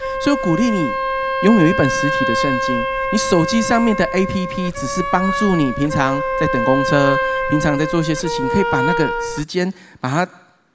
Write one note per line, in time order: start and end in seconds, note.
0.00 4.71 C5
4.73 5.88 C#5
5.88 8.23 C5
8.23 9.41 A#4